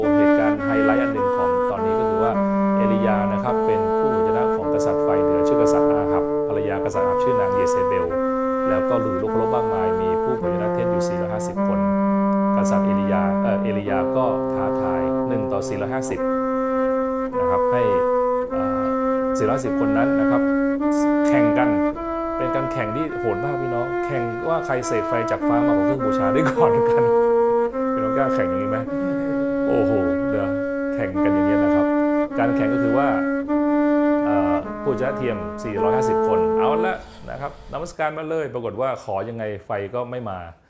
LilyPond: \new Staff \with { instrumentName = "bassoon" } { \time 4/4 \tempo 4 = 52 d'8 cis'8 b8 a8 g4 a4 | d2 b4 c'4 | a4 f4 g2 | c2 c'4 b4 |
c'4 cis'4 d'4 e'4 | f'4. e'8 d'8 c'8 ais4 | c'4 cis'2 d'4 | cis'4 d'4 gis4 a4 | }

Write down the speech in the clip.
เหตุการณ์ไฮไลท์อันหนึ่งของตอนนี้ก็คือว่าเอลียานะครับเป็นผู้เผยชนะของกษัตริย์ไฟเหนือชื่อกษัตริย์อาหับภรรยากษัตริย์อาหับชื่อนางเยเซเบล แล้วก็หรือลูกครพมากมาย มีผู้เผยชนะเทศอยู่ 450 คน กษัตริย์เอลียาเออเอลียาก็ท้าทาย 1 ต่อ 450 นะครับให้ 450 คนนั้นนะครับ แข่งกันเป็นการแข่งที่โหดมากพี่น้อง แข่งว่าใครเสกไฟจากฟ้ามาเผาเครื่องบูชาได้ก่อนกันพี่น้องกล้าแข่งอย่างนี้ไหมโอ้โหเดี๋ยวแข่งกันอย่างเงี้ยนะครับการแข่งก็คือว่าผู้ชนะเทียม 450 คน เอาละ นะครับนมัสการมาเลย ปรากฏว่าขอยังไงไฟก็ไม่มา